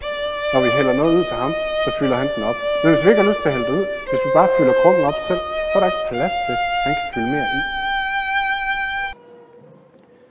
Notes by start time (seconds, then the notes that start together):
0.01 D5
1.04 D#5
2.02 D5
4.06 C5
5.08 D#5
6.12 F5
7.12 G5